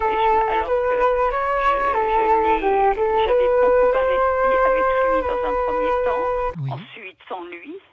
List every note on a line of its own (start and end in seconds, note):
0.00 0.65 A4
0.66 1.31 B4
1.31 1.94 C#5
1.94 2.59 A4
2.61 2.93 G4
2.96 3.27 A4
3.27 3.92 B4
3.92 5.21 C5
5.21 6.52 B4